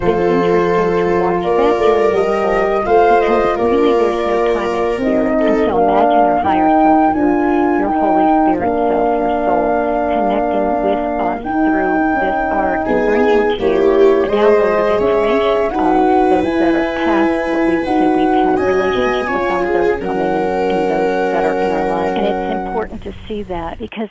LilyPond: <<
  \new Staff \with { instrumentName = "flute" } { \time 4/4 \tempo 4 = 84 c''2 d''4 dis''4 | f''8 dis''8 d''2 dis''4 | f''4 g''4 gis''4 g''4 | f''1 |
g''2 gis''4 cis''4 | dis''4 e''4 fis''4 gis''4~ | gis''4 fis''4 gis''2 | fis''1 | }
  \new Staff \with { instrumentName = "viola" } { \time 4/4 a'2 ais'2 | c''4 ais'2~ ais'8 a'8 | ais'1~ | ais'1~ |
ais'2 gis'4 g'4 | c''4 cis''4 b'2~ | b'2 dis''4 cis''8 gis'8 | ais'1 | }
  \new Staff \with { instrumentName = "horn" } { \time 4/4 f'2. g'4 | f'2. dis'4 | d'4 dis'4 f'4 dis'4 | d'1 |
dis'2. e'4 | gis'2 fis'4 e'4~ | e'4 fis'2 f'4 | cis'1 | }
  \new Staff \with { instrumentName = "tuba" } { \time 4/4 f2 ais8 a8 g4 | a4 ais2 c'4 | ais4 dis'4 d'4 dis'4 | ais1 |
dis'4 cis'4 b4 ais4 | gis4 cis'4 dis'4 e'4~ | e'4 dis'4 cis'8 b8 cis'4 | fis1 | }
>>